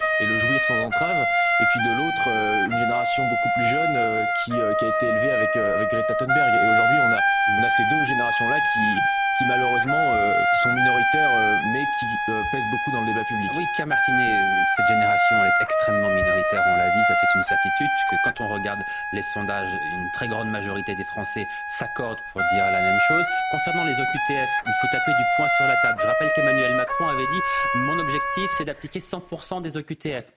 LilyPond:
\new Staff \with { instrumentName = "trumpet" } { \time 4/4 \tempo 4 = 67 dis''4 f''4 g''4 f''4~ | f''4 dis''2 f''4 | g''4 gis''4 g''4 f''4 | g''4 gis''2~ gis''8 g''8~ |
g''8 f''4 dis''4 f''4 g''8~ | g''8 gis''2.~ gis''8~ | gis''4 f''4 fis''4 gis''8 fis''8 | f''4 dis''4 cis''2 | }